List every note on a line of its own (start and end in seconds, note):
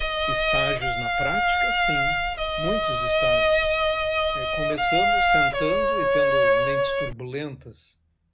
0.00 0.79 D#5
0.80 2.37 F5
2.37 4.74 D#5
4.77 5.52 F5
5.52 7.10 C#5